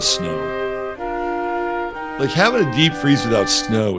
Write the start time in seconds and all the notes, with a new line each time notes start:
0.00 C4 G4 C5 D#5
0.95 D4 F4 A#4 F5
1.93 D#4 G5
2.37 C5
2.87 B3 D4 D5